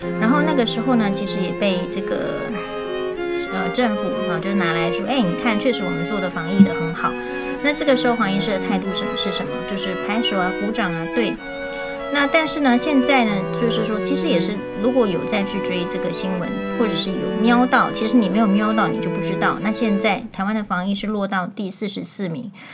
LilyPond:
<<
  \new Staff \with { instrumentName = "violin" } { \time 4/4 \tempo 4 = 95 f'4 c''2~ c''8 cis''8 | dis''4 f''4 dis''4 cis''4 | dis''4 f''4 fis''4 gis''4 | fis''2 e''4 dis''8 e''8 |
fis''4 gis''4 fis''4 e''4 | d''4 cis''2 b'4~ | b'2 e''4 d''4~ | d''4 cis''4 b'4 cis''4 | }
  \new Staff \with { instrumentName = "horn" } { \time 4/4 c'4 g'4 gis'8 ais'8 gis'4~ | gis'4. ais'8 c''4 ais'4 | gis'2 ais'4 fis'4 | b'4 ais'4 b'2~ |
b'2 cis''2 | b'2 ais'4 fis'4~ | fis'2 b'4 a'4 | b'4. a'4 gis'8 a'4 | }
  \new Staff \with { instrumentName = "viola" } { \time 4/4 gis4 c'4 f'2 | gis'8 fis'8 f'8 g'8 gis'8 fis'8 f'4 | dis'4 cis'2 b8 cis'8 | dis'4 cis'4 gis'4 fis'4~ |
fis'4 e'4 cis'2 | fis'4 g'4 fis'8 e'8 d'4~ | d'2~ d'8 e'8 fis'4 | e'1 | }
  \new Staff \with { instrumentName = "cello" } { \time 4/4 f4 e4 f8 g8 gis8 ais8 | c'4 cis'4 gis4 ais4 | c'4 cis'4 ais4 b4~ | b8 dis8 e8 fis8 gis8 ais8 b8 cis'8 |
dis'4 e'4 ais2 | b4 e4 fis4 b,4~ | b,4 b8 a8 g4 fis4 | gis4 a4 e4 a4 | }
>>